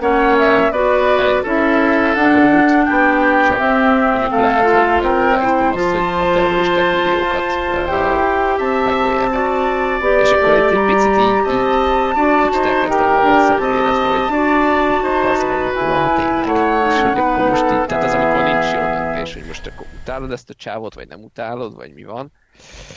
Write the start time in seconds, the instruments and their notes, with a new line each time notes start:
0.00 bassoon A#3, clarinet C#4, oboe C#5, flute F#5
0.38 flute E5
0.71 bassoon B3, clarinet F#4, oboe B4, flute D5
1.42 bassoon C#4, clarinet E4, oboe A4, flute E5
2.14 bassoon D4, clarinet D4, flute F#5
2.85 bassoon B3, oboe G4, flute G5
3.57 clarinet C4, bassoon C4, flute E5
4.30 bassoon A3, oboe A4, flute F5
4.62 clarinet F4
5.01 bassoon C4, oboe A#4, flute G5
5.39 clarinet E4, oboe C5
5.73 bassoon F3, clarinet F4, flute A5
7.18 bassoon F4
7.86 bassoon E4, clarinet G4, flute G5
8.57 bassoon C4, oboe E5, flute A5
9.32 clarinet F#4, oboe D5
10.00 bassoon B3, clarinet G4, flute D5
10.41 bassoon A3
10.72 bassoon G3, flute A#5
11.43 bassoon C4, oboe D#5, flute A5
12.15 bassoon D4, clarinet F#4, oboe D5
12.52 bassoon D#4, oboe C5
12.87 clarinet G4, oboe A#4, flute G5
13.22 bassoon D4
13.57 bassoon C4, oboe D#5, flute A5
14.28 bassoon D4, clarinet F#4, oboe D5
15.02 bassoon D#4, oboe C5
15.38 oboe B4
15.74 bassoon E4, flute G#5
16.09 clarinet E4
16.44 bassoon A3, oboe C#5, flute F#5
16.80 clarinet D#4
16.97 clarinet C#4
17.13 bassoon B3, clarinet D#4, oboe B4
17.52 oboe A4
17.87 bassoon E3, clarinet B3, oboe G#4, flute E5